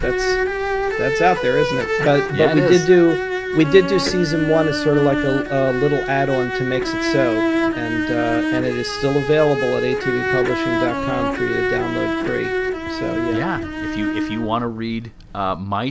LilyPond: \new Staff \with { instrumentName = "cello" } { \time 4/4 \tempo 4 = 132 fis'4 g'4 a'4 b'4 | a'8 g'8 fis'2. | cis'4 d'2. | fis'2. e'4~ |
e'4 dis'2 gis'4~ | gis'2 fis'4 e'4 | cis'4 fis'4 e'4 fis'4 | e'2 dis'2 | }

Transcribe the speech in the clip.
that's that's out there, isn't it? But yeah, but we did do we did do season one as sort of like a, a little add-on to Makes It So, and uh, and it is still available at atbpublishing.com for you to download free. So yeah, yeah. If you if you want to read uh, my